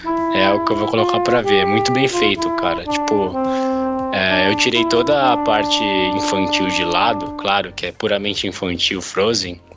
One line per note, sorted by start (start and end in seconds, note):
0.03 0.93 E4
0.93 1.40 F4
1.41 2.09 G4
2.09 2.32 F4
2.33 2.80 E4
2.83 3.30 D4
3.30 4.23 C4
4.26 4.71 D4
4.71 5.16 E4
5.16 7.50 D4